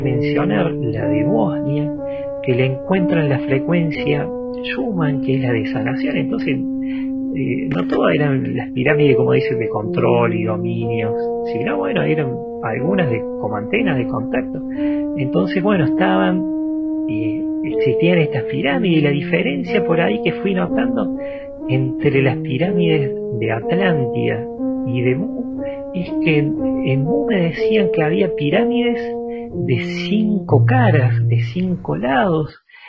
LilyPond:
\new Staff \with { instrumentName = "tuba" } { \time 4/4 \tempo 4 = 61 d4 d'4 cis'4 d'4 | b4 c'2.~ | c'4 a4 f4 ais4~ | ais4 b4 c'4 d'4 |
dis'2 a4 f4 | ais4 c'8 cis'8 dis'8 dis8 gis4 | ais4 c'4 cis'8 dis'8 c'8 ais8 | a4 ais4 f4 ais,4 | }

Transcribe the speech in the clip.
mencionar, la de Bosnia, que le encuentran la frecuencia Schumann, que es la de sanación. Entonces, eh, no todas eran las pirámides, como dicen, de control y dominios, sino, bueno, eran algunas de, como antenas de contacto. Entonces, bueno, estaban, eh, existían estas pirámides y la diferencia por ahí que fui notando entre las pirámides de Atlántida y de Mu es que en, en decían que había pirámides de cinco caras, de cinco lados,